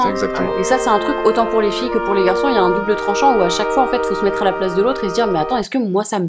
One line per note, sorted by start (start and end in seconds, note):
0.00 0.46 C4
0.00 0.93 G4
0.00 1.86 C5
0.00 1.89 D#5
0.46 0.93 A#3
0.93 1.89 A3
0.93 2.80 F4
1.86 2.81 A#3
1.86 5.61 A#4
1.86 2.81 D5
2.81 5.62 D#3
2.81 5.64 G4
2.81 5.62 D#5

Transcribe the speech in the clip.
Hein. exactement. Et ça, c'est un truc autant pour les filles que pour les garçons. Il y a un double tranchant où à chaque fois, en fait, faut se mettre à la place de l'autre et se dire, mais attends, est-ce que moi, ça me